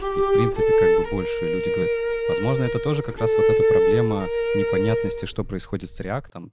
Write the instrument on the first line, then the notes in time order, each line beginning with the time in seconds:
viola
0.00 G4
0.56 A4
1.04 A#4
3.17 A4
4.19 A#4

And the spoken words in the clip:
И, в принципе, как бы больше люди говорят, Возможно, это тоже как раз вот эта проблема непонятности, что происходит с React.